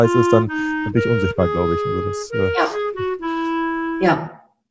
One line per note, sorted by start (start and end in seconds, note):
0.01 0.46 F4
0.46 0.91 D#4
0.93 1.35 A#4
1.35 2.26 G#4
2.29 2.70 A#4
2.70 2.93 G#4
2.93 3.16 F#4
3.19 4.10 E4